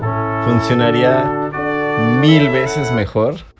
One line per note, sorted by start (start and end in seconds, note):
0.00 0.76 A2
0.00 0.78 C#4
0.00 0.75 E4
0.00 1.52 A4
0.75 1.53 D3
0.75 1.52 D4
0.75 1.51 F#4
1.52 2.27 D4
1.52 2.28 F#4
1.52 3.04 A4
1.52 2.28 D5
2.27 3.03 C#4
2.27 3.04 E4
2.27 2.66 E5
2.66 3.03 F#5